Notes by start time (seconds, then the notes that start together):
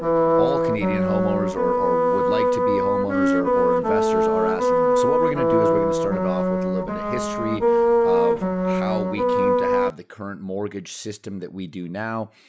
0.00 E3
0.80 F#3
1.54 B3
3.07 C#4
3.43 B3
3.83 A3
4.57 B3
5.33 E3
6.09 F#3
6.86 G#3
7.59 A#3
8.40 F#3
9.16 B3